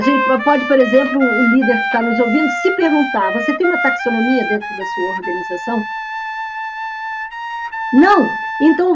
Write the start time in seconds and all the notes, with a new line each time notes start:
0.01 C5
0.38 D5
0.78 D#5
1.19 F5
1.61 G5
2.00 F5
2.79 G5
3.21 D#5
3.62 F5
3.99 G5
4.60 G#5
4.80 A#5
5.22 A5
7.30 A#5
7.71 A5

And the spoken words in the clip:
gente pode, por exemplo, o líder que está nos ouvindo se perguntar: você tem uma taxonomia dentro da sua organização? Não. Então